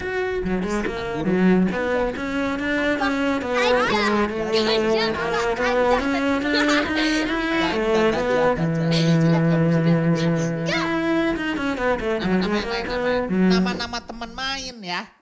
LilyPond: \new Staff \with { instrumentName = "cello" } { \time 4/4 \tempo 4 = 140 fis'4 fis8 gis8 ais4 fis4 | b4 cis'4 d'4 cis'4 | b4 gis4 a2 | ais4 b4 cis'4 d'4 |
dis'4 e'4 a4 b4 | e1~ | e4 e'4. dis'8 cis'8 b8 | a8 fis8 gis8 ais8 b4 fis4 | }